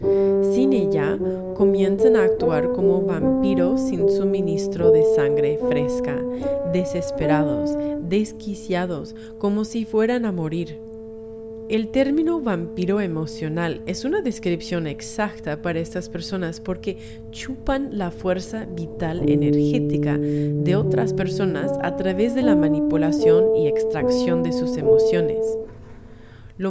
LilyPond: \new Staff \with { instrumentName = "tuba" } { \time 4/4 \tempo 4 = 75 g4. fis8 g8 a8 b8 g8 | c'4 g4 a4 b4 | cis'4 d'4 a2~ | a1~ |
a1~ | a1 | d2 fis4 cis'4 | d'4 a4 b4 a4 | }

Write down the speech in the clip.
Sin ella, comienzan a actuar como vampiros sin suministro de sangre fresca, desesperados, desquiciados, como si fueran a morir. El término vampiro emocional es una descripción exacta para estas personas porque chupan la fuerza vital energética de otras personas a través de la manipulación y extracción de sus emociones. Lo